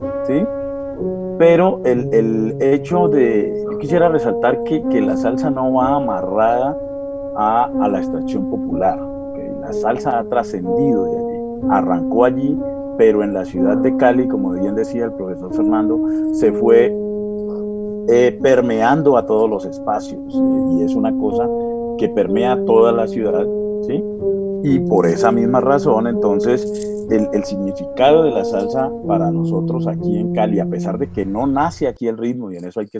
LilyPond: \new Staff \with { instrumentName = "tuba" } { \time 4/4 \tempo 4 = 62 cis'4 fis4 cis4 gis4 | ais4 c'4 cis'2 | c'4 cis'4 gis4 ais4 | c'4 cis'4 c'4 cis'4 |
dis'4 gis2 cis'4~ | cis'4 c'4 ais4 g4 | gis4 g8 f8 g4 gis4 | cis'4 ais4 e4 f4 | }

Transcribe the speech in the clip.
¿sí? Pero el, el, hecho de, yo quisiera resaltar que, que la salsa no va amarrada a, a la extracción popular, ¿ok? La salsa ha trascendido de allí arrancó allí, pero en la ciudad de Cali, como bien decía el profesor Fernando, se fue eh, permeando a todos los espacios y, es una cosa que permea toda la ciudad, ¿sí? Y por esa misma razón, entonces, el, significado de la salsa para nosotros aquí en Cali, a pesar de que no nace aquí el ritmo, y en eso hay que